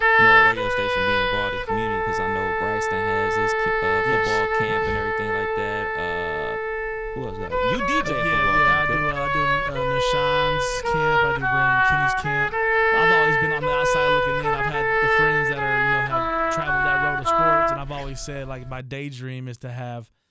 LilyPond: \new Staff \with { instrumentName = "oboe" } { \time 4/4 \tempo 4 = 108 a'4 b'2 a'4~ | a'1~ | a'1~ | a'4. b'8 cis''8 d''4.~ |
d''8 cis''4 b'2 ais'8~ | ais'8 fis'4. gis'8 a'4.~ | a'8 b'4. a'16 gis'16 a'4. | gis'4 e'4 fis'4 e'4 | }